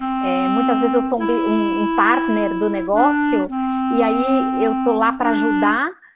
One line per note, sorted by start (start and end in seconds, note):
0.00 1.14 C4
1.17 2.90 E4
2.91 3.47 D4
3.47 5.19 C4
5.19 5.77 D4